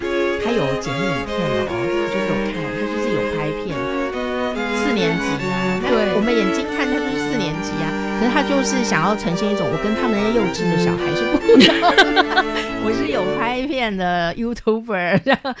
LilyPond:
<<
  \new Staff \with { instrumentName = "violin" } { \time 4/4 \tempo 4 = 142 cis''4 dis''4 f''4 dis''4 | cis''2 c''2~ | c''8. cis''4 dis''4 f''4 fis''16~ | fis''8. a''4 d''4 e''4 fis''16~ |
fis''4.~ fis''16 g''2~ g''16~ | g''2 d''4 e''4~ | e''8 f''16 g''16 a''4 g''4 a''8 g''8 | f''4 e''2 d''4 | }
  \new Staff \with { instrumentName = "violin" } { \time 4/4 gis'2 cis''4 c''4 | ais'2 gis'2~ | gis'8. fis'2 gis'4 a'16~ | a'16 b'8 cis''4 b'4 a'4~ a'16~ |
a'4.~ a'16 ais'2~ ais'16~ | ais'2.~ ais'8 a'8 | ais'4 a'4 d''4 a'4~ | a'2~ a'8 g'8 fis'4 | }
  \new Staff \with { instrumentName = "viola" } { \time 4/4 f'4 gis'2~ gis'8 fis'8 | f'4 dis'2.~ | dis'8. cis'4 b2 cis'16~ | cis'8. fis'2 e'4 d'16~ |
d'1~ | d'2 g'4. f'8 | g'8 e'8 f'2 e'4 | d'2 cis'4 a4 | }
  \new Staff \with { instrumentName = "cello" } { \time 4/4 cis'4 c'4 cis'4 gis4 | ais8 gis8 g4 gis2~ | gis8. ais4 b4 gis4 a16~ | a16 gis8 fis4 b4 cis'4 d'16~ |
d'8. d4 g2~ g16~ | g2. c'4 | c4 f4 b4 cis'4 | d'4 a4 a,4 d4 | }
>>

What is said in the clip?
他有剪影片了哦，我就给我看，他就是有拍片。四年级哦，那我们眼睛看他就是四年级呀、啊，可是他就是想要呈现一种我跟他们那些幼稚的小孩是不一样的，我是有拍片的 YouTuber，